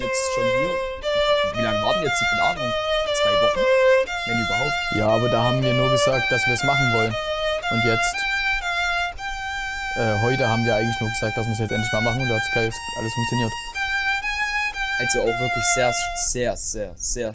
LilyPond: \new Staff \with { instrumentName = "violin" } { \time 4/4 \tempo 4 = 118 c''2 d''4 dis''4 | f''4 dis''4 d''4 c''4 | f''2 dis''4 d''4 | g''4 f''4 dis''4 f''4 |
g''4 f''4 g''2~ | g''2. fis''4 | g''4 ais''2 g''4 | gis''4 g''4 f''2 | }